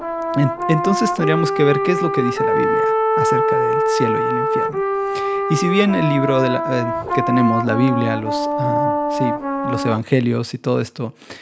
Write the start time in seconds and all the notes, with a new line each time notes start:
0.00 E4
0.58 F4
1.19 G4
2.36 A4
4.72 G4
5.87 E4
7.09 F4
7.65 C#4
8.23 D4
9.39 C#4